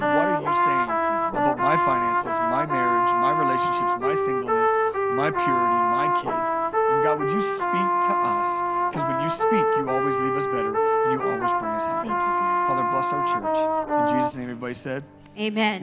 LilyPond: \new Staff \with { instrumentName = "trombone" } { \time 4/4 \tempo 4 = 134 d'4 f'4 e'4 d'8 f'8~ | f'4 e'4 f'2~ | f'4 g'4 a'4 g'4 | f'2 e'4 a'4 |
g'4 f'2. | e'4 a'4 g'2 | a'4 g'8 f'8 e'4 f'4~ | f'2 dis'4 d'4 | }